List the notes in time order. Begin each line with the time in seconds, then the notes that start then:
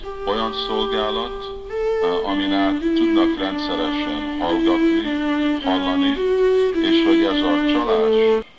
0.03 G4
1.69 A4
2.27 D4
2.81 E4
3.37 D4
4.48 E4
5.04 D4
5.61 C#4
6.15 F#4
6.74 E4
7.29 D4
7.85 A3